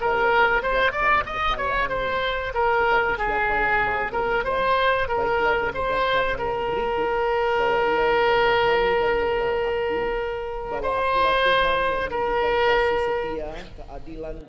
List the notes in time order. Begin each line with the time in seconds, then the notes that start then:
0.00 A#4
0.62 C5
0.91 D5
1.25 D#5
1.57 C#5
1.89 C5
2.54 A#4
3.18 G#4
4.12 A#4
4.44 C5
5.08 A#4
5.74 C5
6.38 A#4
10.82 C5
12.10 A#4